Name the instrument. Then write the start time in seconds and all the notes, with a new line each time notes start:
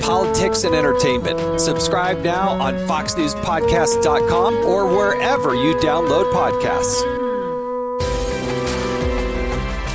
bassoon
0.00 A3
0.62 B3
1.19 E3
2.39 F#3
2.96 G#3
3.58 A#3
4.79 B3
8.39 B2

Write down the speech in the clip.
politics, and entertainment. Subscribe now on FoxNewsPodcast.com or wherever you download podcasts.